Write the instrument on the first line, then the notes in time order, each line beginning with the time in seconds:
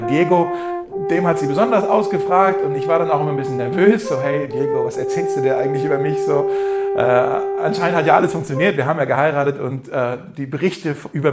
horn
0.00 F4
0.91 G4
4.03 C5
4.50 A4
4.93 G4
8.53 C5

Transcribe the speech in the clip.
Diego, dem hat sie besonders ausgefragt und ich war dann auch immer ein bisschen nervös, so hey Diego, was erzählst du dir eigentlich über mich so? Äh, anscheinend hat ja alles funktioniert, wir haben ja geheiratet und äh, die Berichte über